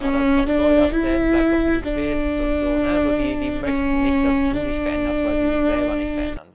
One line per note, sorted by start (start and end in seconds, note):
0.01 0.46 C#4
0.46 0.91 D4
0.91 1.82 E4
1.83 3.64 D4
3.64 4.54 C#4
4.54 6.36 D4